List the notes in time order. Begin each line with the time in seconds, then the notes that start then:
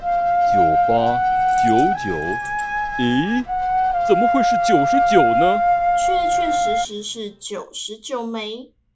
0.00 F5
0.98 F#5
1.94 G#5
3.46 F#5
3.92 F5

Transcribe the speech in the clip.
九、八、九九。诶，怎么会是九十九呢？确确实实是九十九枚，